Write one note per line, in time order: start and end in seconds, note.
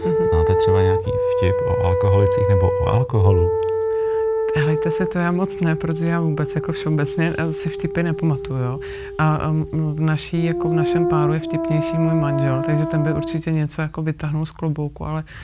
0.00 1.03 A4
1.04 3.11 B4
3.11 5.17 A4
5.17 10.34 G4
10.34 11.37 F4
11.37 13.44 E4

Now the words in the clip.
Mm-hmm. Znáte třeba nějaký vtip o alkoholicích nebo o alkoholu? Helejte si, to já moc ne, protože já vůbec jako všeobecně eh, si vtipy nepamatuju. Jo? A um, v naší, jako v našem páru je vtipnější můj manžel, takže ten by určitě něco jako vytáhnul z klobouku, ale